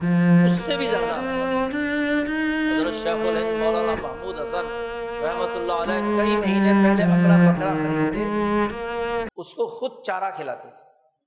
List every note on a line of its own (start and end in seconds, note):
0.00 0.57 F3
0.58 1.15 A#3
1.15 1.71 C4
1.71 2.26 D4
2.26 2.83 D#4
2.83 3.98 A3
3.98 5.84 A#3
5.86 6.43 G#3
6.43 6.98 G3
6.98 7.55 F3
7.56 8.13 D#3
8.15 8.69 G#3
8.69 9.26 A#3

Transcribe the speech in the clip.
اس سے بھی زیادہ افضل۔ حضرت شیخ الہند مولانا محمود حسن رحمۃ اللہ علیہ کئی مہینے پہلے اپنا بکرا خریدتے، اس کو خود چارہ کھلاتے تھے۔